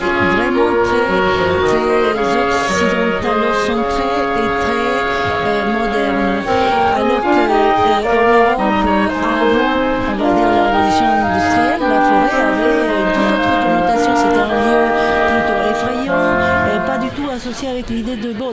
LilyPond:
<<
  \new Staff \with { instrumentName = "flute" } { \time 4/4 \tempo 4 = 112 cis''2. dis''4 | f''4 dis''2 f''4~ | f''1 | g''4 gis''4 g''4 f''4 |
ais''4 gis''2 f''4 | g''4 f''4 g''4 dis''4~ | dis''4 f''2 dis''4~ | dis''2 c''2 | }
  \new Staff \with { instrumentName = "oboe" } { \time 4/4 gis'4 ais'2~ ais'8 c''8 | cis''2 c''4 cis''4~ | cis''1~ | cis''4 dis''8 f''8 dis''4 d''4 |
dis''8 cis''8 c''2 ais'4~ | ais'4 gis'4 g'2 | c''2 ais'8. f'16 g'4~ | g'2 f'2 | }
  \new Staff \with { instrumentName = "clarinet" } { \time 4/4 f'2 fis'2 | gis'4 ais'4 gis'2~ | gis'1 | ais'4 gis'8 f'8 g'8 gis'8 ais'4 |
dis'2. f'4 | dis'2 d'4 dis'4~ | dis'2 d'4 ais4~ | ais2 a2 | }
  \new Staff \with { instrumentName = "bassoon" } { \time 4/4 cis'4 ais4 fis8 f8 dis4 | cis4 fis4 gis4 cis4~ | cis2. cis'4 | c'8 ais8 c'8 d'8 dis'4 ais4 |
g4 gis8 ais8 c'4 d'4 | dis'2 b4 c'8 ais8 | gis8 g8 gis8 f8 ais4 dis4~ | dis2 f2 | }
>>